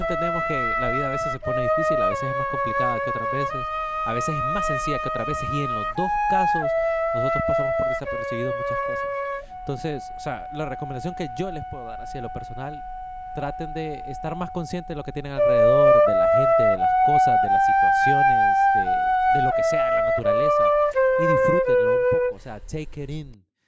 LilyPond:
\new Staff \with { instrumentName = "flute" } { \time 4/4 \tempo 4 = 86 e''2 dis''4 cis''4~ | cis''4 dis''2.~ | dis''8 gis''4 e''2 cis''8~ | cis''4. fis''2~ fis''8~ |
fis''1~ | fis''2 d''4 e''4 | fis''4 g''2 fis''4 | e''4 d''4 c''4 b'4 | }